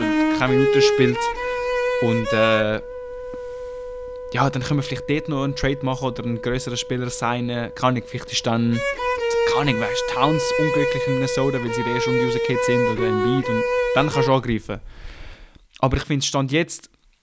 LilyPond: \new Staff \with { instrumentName = "violin" } { \time 4/4 \tempo 4 = 134 dis'4 gis'4. ais'8 b'4~ | b'4 cis''4 b'2~ | b'1~ | b'1~ |
b'2.~ b'8 cis''8 | b'8 ais'4 b'2~ b'8~ | b'2 ais'2 | b'4 fis'4 b'4. ais'8 | }